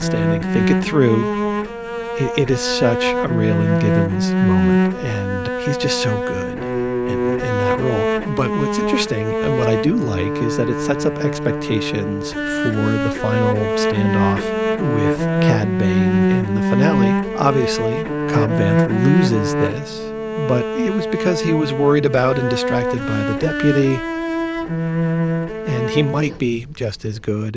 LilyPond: \new Staff \with { instrumentName = "cello" } { \time 4/4 \tempo 4 = 73 e8 fis8 gis4 ais4 b4 | e4 fis4 b2 | b,4 b8 a8 gis4 a4 | d2. d'8 cis'8 |
b8 a8 g8 a8 d8 e8 fis4 | g4 a4 d8 e8 fis8 d8 | a2. b4 | cis'8 d'8 e'4 e4 a4 | }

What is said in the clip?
standing, think it through, it, it is such a Raylan Givens moment. And he's just so good in, in that role. But what's interesting and what I do like is that it sets up expectations for the final standoff with Cad Bane in the finale. Obviously, Cobb Vanth loses this, but it was because he was worried about and distracted by the deputy. And he might be just as good